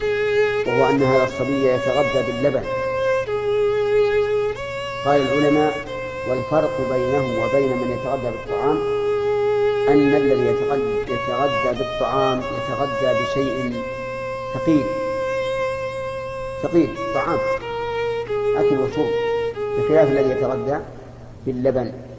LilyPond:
\new Staff \with { instrumentName = "violin" } { \time 4/4 \tempo 4 = 92 gis'4 ais'8 c''8 cis''2 | c''4 gis'2 cis''4~ | cis''4 c''2.~ | c''4 gis'2.~ |
gis'4 cis''4 dis''4 cis''4~ | cis''4 c''2.~ | c''2 cis''8 c''8 ais'4 | gis'4 ais'4 gis'2 | }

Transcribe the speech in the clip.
وهو أن هذا الصبي يتغذى باللبن. قال العلماء والفرق بينه وبين من يتغذى بالطعام أن الذي يتغذى بالطعام يتغذى بشيء ثقيل. ثقيل طعام أكل وشرب بخلاف الذي يتغذى باللبن